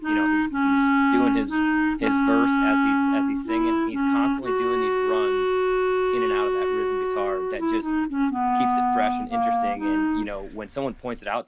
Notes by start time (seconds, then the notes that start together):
0.00 D#4
0.50 C#4
1.47 D#4
1.99 C#4
3.45 E4
3.91 C#4
4.42 F#4
7.58 E4
7.81 D#4
8.09 C#4
8.30 B3
9.27 A#3
9.76 D#4